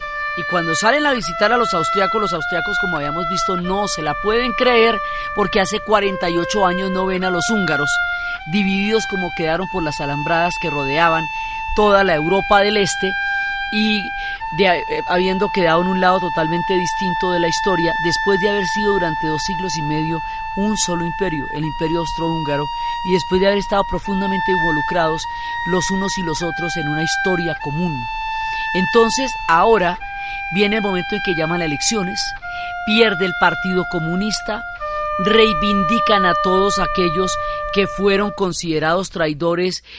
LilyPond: \new Staff \with { instrumentName = "oboe" } { \time 4/4 \tempo 4 = 50 d''4 e''4 f''8 e''8 d''4~ | d''4 c''4 f''4 g''4 | a''2 g''2 | a''1~ |
a''2 ais''2 | a''4 ais''4 g''4 a''4~ | a''4 g''2 f''4~ | f''4 d''2. | }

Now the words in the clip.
Y cuando salen a visitar a los austriacos, los austriacos, como habíamos visto, no se la pueden creer porque hace 48 años no ven a los húngaros, divididos como quedaron por las alambradas que rodeaban toda la Europa del Este y de, eh, habiendo quedado en un lado totalmente distinto de la historia, después de haber sido durante dos siglos y medio un solo imperio, el imperio austrohúngaro, y después de haber estado profundamente involucrados los unos y los otros en una historia común. Entonces, ahora viene el momento en que llaman a elecciones, pierde el Partido Comunista, reivindican a todos aquellos que fueron considerados traidores